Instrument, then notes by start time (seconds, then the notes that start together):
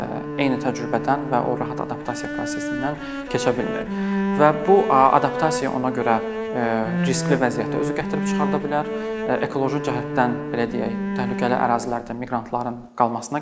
cello
0.00 D3
2.05 D4
2.98 C#4
3.26 B3
3.56 A3
3.86 G3
4.46 A3
5.06 B3
5.63 A3
6.85 F3
7.11 E3
7.40 D3
8.02 G3
8.61 A3
9.49 D3
10.70 G3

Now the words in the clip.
eyni təcrübədən və o rahat adaptasiya prosesindən keçə bilmir. Və bu adaptasiya ona görə riskli vəziyyətə özü gətirib çıxarda bilər. Ekoloji cəhətdən belə deyək, təhlükəli ərazilərdə miqrantların qalmasına